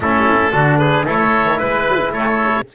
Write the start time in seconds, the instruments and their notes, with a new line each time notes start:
0.00 double bass A3, trombone C#4, trumpet E4, oboe A4
0.52 double bass D3, trombone D4, trumpet F#4
0.78 trumpet G#4, oboe B4
1.05 double bass A3, trombone E4, trumpet A4, oboe C#5
1.57 double bass G#3, trumpet B4, oboe B4
2.12 double bass A3, trumpet A4, oboe C#5